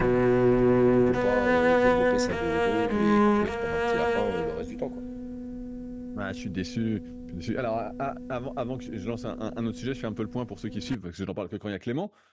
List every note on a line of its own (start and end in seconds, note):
0.00 1.13 B2
1.13 2.29 B3
2.31 2.88 A#3
2.89 3.46 G#3
3.46 4.61 A#3
4.61 10.95 B3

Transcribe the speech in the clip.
peut pas développer sa VO2 et courir comme un petit lapin le reste du temps, quoi. Ah, je suis déçu. Alors, avant, avant que je lance un, autre sujet, je fais un peu le point pour ceux qui suivent, parce que je n'en parle que quand il y a Clément,